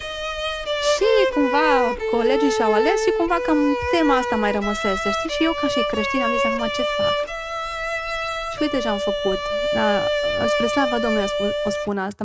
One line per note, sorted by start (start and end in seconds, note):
0.00 0.65 D#5
0.65 0.98 D5
1.00 1.31 C5
1.31 1.97 B4
1.99 3.28 A4
3.28 4.59 B4
4.61 5.27 E5
5.29 5.93 D5
5.93 6.58 C#5
6.58 7.24 D5
7.27 8.57 E5
8.57 11.87 D5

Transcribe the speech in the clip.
Și cumva colegii și-au ales și cumva cam tema asta mai rămăsese, știi? Și eu ca și creștin am zis acum ce fac? Și uite ce am făcut. Da, spre slavă Domnului o spun asta.